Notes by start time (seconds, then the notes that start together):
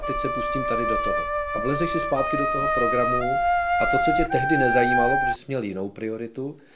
0.01 D5
2.14 D#5
3.20 F5
4.28 G5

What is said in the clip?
teď se pustím tady do toho. A vlezeš si zpátky do toho programu a to, co tě tehdy nezajímalo, protože jsi měl jinou prioritu,